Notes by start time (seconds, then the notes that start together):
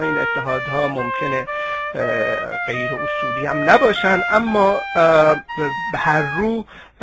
0.00 A#4
0.46 D5
0.97 C5
1.46 D5
1.99 D#5
2.50 F5
2.73 D#5
2.97 D5
3.49 D#5
3.94 F5
4.45 G5
5.47 A#5
5.93 G#5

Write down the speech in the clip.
این اتحادها ممکنه غیر اصولی هم نباشن اما به هر رو